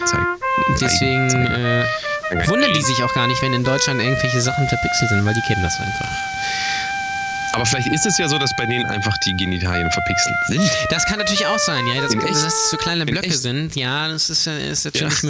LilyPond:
\new Staff \with { instrumentName = "trumpet" } { \time 4/4 \tempo 4 = 148 f'4 c''4 f''2 | dis''4 d''8 dis''16 f''16 d''4 c''4~ | c''4 b'4 dis''4 f''4~ | f''4 g''2.~ |
g''1~ | g''1 | f''2 dis''4 f''8 dis''8 | d''4 c''8 ais'8 a'2 | }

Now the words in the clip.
zeigen. Deswegen zeigen. äh, Ja, wundern die sich auch gar nicht, wenn in Deutschland irgendwelche Sachen verpixelt sind, weil die kennen das einfach. Aber vielleicht ist es ja so, dass bei denen einfach die Genitalien verpixelt sind. Das kann natürlich auch sein, ja. Das, dass es so kleine In Blöcke sind. Ja, das ist, äh, ist natürlich Ja.